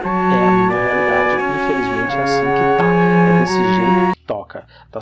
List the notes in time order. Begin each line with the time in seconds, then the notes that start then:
0.00 F#3 F#4 C#5 A5
0.69 B3 D5 G#5
1.39 C#4 C#5
2.08 C#3 G#4 F5
2.43 F#5
2.78 F3 G#5
3.46 F#3 F#4 A#5
3.79 F4